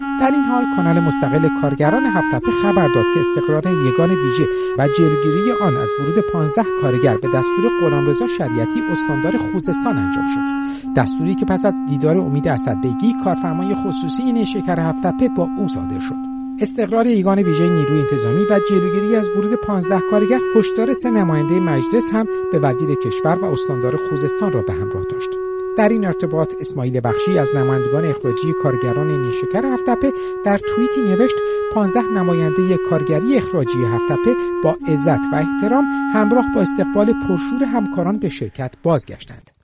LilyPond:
\new Staff \with { instrumentName = "clarinet" } { \time 4/4 \tempo 4 = 50 cis'4. dis'8 f'4 fis'4 | gis'4. fis'8 f'4 dis'4 | cis'4 c'2.~ | c'2~ c'8 gis'4.~ |
gis'8 fis'4 e'4 fis'4.~ | fis'2~ fis'8 gis'4 fis'8~ | fis'4. gis'4 fis'4. | f'4 cis'2. | }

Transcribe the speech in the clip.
در این حال کانال مستقل کارگران هفتپه خبر داد که استقرار یگان ویژه و جلوگیری آن از ورود 15 کارگر به دستور غلامرضا شریعتی استاندار خوزستان انجام شد. دستوری که پس از دیدار امید اسدبیگی کارفرمای خصوصی نیشکر هفتپه با او صادر شد. استقرار یگان ویژه نیروی انتظامی و جلوگیری از ورود 15 کارگر هشدار سه نماینده مجلس هم به وزیر کشور و استاندار خوزستان را به همراه داشت. در این ارتباط اسماعیل بخشی از نمایندگان اخراجی کارگران نیشکر هفتپه در توییتی نوشت 15 نماینده کارگری اخراجی هفتپه با عزت و احترام همراه با استقبال پرشور همکاران به شرکت بازگشتند.